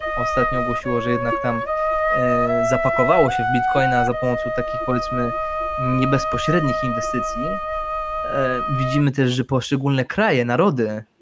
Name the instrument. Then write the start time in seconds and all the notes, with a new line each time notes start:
flute
0.00 D#5
0.83 C#5
1.66 D#5
2.46 E5
3.27 F#5
4.10 D#5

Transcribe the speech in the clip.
ostatnio ogłosiło, że jednak tam e, zapakowało się w Bitcoina za pomocą takich powiedzmy niebezpośrednich inwestycji. E, widzimy też, że poszczególne kraje, narody,